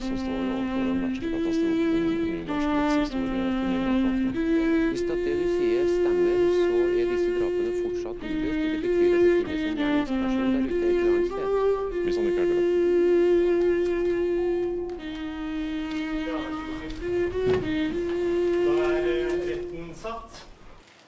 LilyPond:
\new Staff \with { instrumentName = "viola" } { \time 4/4 \tempo 4 = 97 c'2 e'2 | d'4 c'2 e'4 | f'1~ | f'4~ f'16 dis'4 f'4 dis'8 d'16~ |
d'16 c'4 f'4 g'4 f'8.~ | f'1~ | f'16 dis'2.~ dis'16 f'8 | fis'8 dis'8 f'2. | }